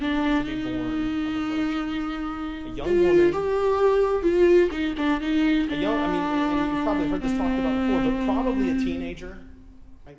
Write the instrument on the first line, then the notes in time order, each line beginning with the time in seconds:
viola
0.00 D4
0.44 D#4
2.85 F4
3.32 G4
4.22 F4
4.71 D#4
4.97 D4
5.20 D#4
5.68 D4
7.20 C4